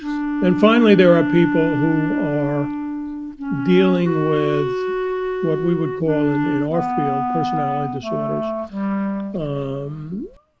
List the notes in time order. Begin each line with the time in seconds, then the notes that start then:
0.00 D4
3.38 C#4
4.02 F#4
6.03 D4
6.68 B3
8.00 A3
8.69 G3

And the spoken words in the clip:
And finally, there are people who are dealing with what we would call in, in our field personality disorders. Um,